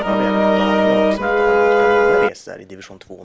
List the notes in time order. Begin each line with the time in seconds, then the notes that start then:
0.00 G3 D#4 A#4 D#5
1.16 G#3 G#4 B4 F5